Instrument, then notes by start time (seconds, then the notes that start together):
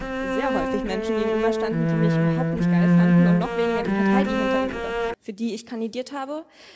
cello
0.00 C4
0.86 A3
1.71 E3
2.59 F3
3.41 A#3
3.86 G3
4.25 C4
4.71 A#3